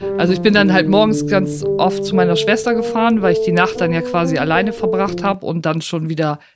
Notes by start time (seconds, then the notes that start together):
0.00 G3
0.27 F3
0.54 D#3
1.06 D3
1.61 G3
2.11 A3
2.64 A#3
3.21 A3
3.74 B3
4.22 C4
4.52 A#3
4.78 A3
5.06 F3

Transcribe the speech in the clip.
Also ich bin dann halt morgens ganz oft zu meiner Schwester gefahren, weil ich die Nacht dann ja quasi alleine verbracht habe und dann schon wieder